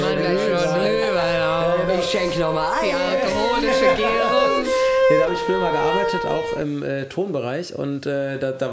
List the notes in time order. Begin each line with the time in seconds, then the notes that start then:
0.00 C5
3.29 A#4
3.64 C5
3.98 C#5
4.65 C5
5.27 A#4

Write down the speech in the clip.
Wir machen gleich auf. Ich schenk noch mal Die ein. alkoholische Gärung. Nee, da habe ich früher mal gearbeitet, auch im äh, Tonbereich und äh, da, da